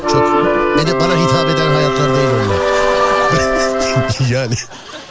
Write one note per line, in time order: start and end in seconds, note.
0.00 0.82 D3
0.00 0.83 F4
0.00 0.43 A4
0.00 0.83 D5
0.43 0.84 B4
0.83 1.65 C3
0.83 4.12 G4
0.83 2.48 C5
0.83 2.48 E5
1.65 2.45 C4
2.45 3.28 B3
2.45 3.31 D5
2.45 3.71 D5
3.29 4.11 C4
3.29 4.12 E5
3.71 4.12 C5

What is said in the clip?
çok beni bana hitap eden hayatlar değil onlar. yani